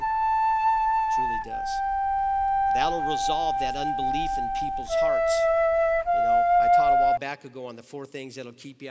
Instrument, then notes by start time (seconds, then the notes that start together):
flute
0.00 A5
1.43 G5
4.88 E5
6.04 F5